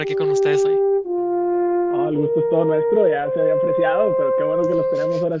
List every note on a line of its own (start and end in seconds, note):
0.00 1.04 G4
1.04 2.11 F4
2.14 3.21 A#4
3.22 5.36 C5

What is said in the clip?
aquí con ustedes hoy. Oh, el gusto es todo nuestro, ya se había apreciado, pero qué bueno que los tenemos ahora